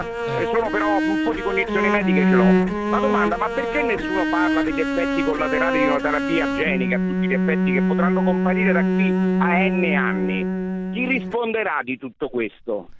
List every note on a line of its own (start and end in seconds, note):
0.00 0.65 A#3
0.65 1.32 D#4
1.35 1.67 A#3
1.67 2.00 G#3
2.00 2.67 F#3
2.68 3.32 G#3
3.32 3.98 A#3
4.00 4.67 D#4
4.67 5.34 C#4
5.37 6.00 C4
6.00 6.65 C#4
6.65 11.31 F#3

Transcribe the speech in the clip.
Eh. sono però un po' di condizioni mediche ce l'ho. La domanda, ma perché nessuno parla degli effetti collaterali di una terapia genica, tutti gli effetti che potranno comparire da qui a N anni? chi risponderà di tutto questo?